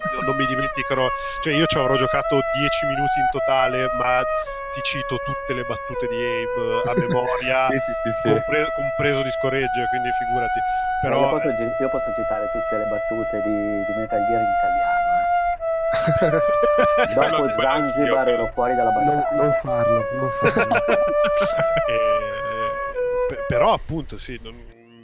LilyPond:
\new Staff \with { instrumentName = "flute" } { \time 4/4 \tempo 4 = 81 dis''4 cis''4 dis''4 e''4 | fis''8 e''8 dis''4 cis''2 | b'2 e''2~ | e''4 fis''2 e''4~ |
e''2. f''4~ | f''4 e''4 d''4 e''4~ | e''4 fis''4 e''8 d''8 cis''4 | d''4 e''8 d''8 cis''4 b'8 cis''16 d''16 | }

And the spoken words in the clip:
non mi dimenticherò, cioè io ci avrò giocato 10 minuti in totale, ma ti cito tutte le battute di Abe a memoria, sì, sì, sì, compre- compreso di scorregge, quindi figurati. Però... Io posso, io, posso, citare tutte le battute di, di Metal Gear in italiano, eh. Dopo Zanzibar ero fuori dalla battaglia. Non, non farlo, non farlo. eh, p- però appunto sì, non,